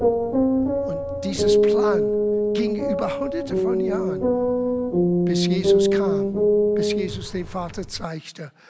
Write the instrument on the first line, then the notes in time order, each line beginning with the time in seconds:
tuba
0.00 A#3
0.32 C4
0.65 C#4
1.37 G#3
2.78 C#4
3.50 F#3
4.21 B3
4.92 F3
5.63 G3
6.34 G#3